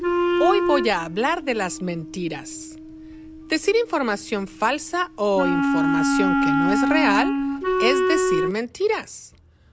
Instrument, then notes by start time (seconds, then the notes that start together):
clarinet
0.00 F4
0.88 D#4
5.35 C#4
7.61 F#4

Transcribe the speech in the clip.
Hoy voy a hablar de las mentiras. Decir información falsa o información que no es real es decir mentiras.